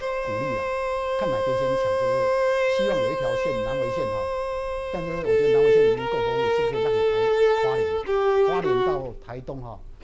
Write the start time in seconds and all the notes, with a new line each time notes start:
0.00 C5
5.23 A4
5.98 A#4
6.73 A4
8.06 G4
8.63 F#4